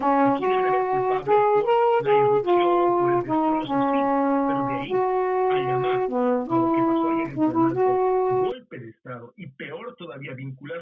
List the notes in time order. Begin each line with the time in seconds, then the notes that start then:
0.00 C#4
0.39 F#4
1.26 G#4
1.63 A#4
2.02 G#4
2.41 F4
3.24 D#4
3.64 C#4
4.86 F#4
6.08 B3
6.46 E4
7.34 D#4
7.51 E4
7.71 F#4